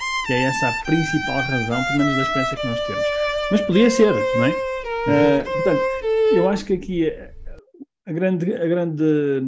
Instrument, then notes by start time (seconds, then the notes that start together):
violin
0.00 C6
0.25 A5
0.84 G5
1.71 F5
1.98 E5
2.56 D5
3.72 C5
4.84 A#4
5.44 C5
6.01 A4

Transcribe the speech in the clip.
que é essa a principal razão, pelo menos da experiência que nós temos. Mas podia ser, não é? Uhum. Uh, portanto, eu acho que aqui a grande, a grande,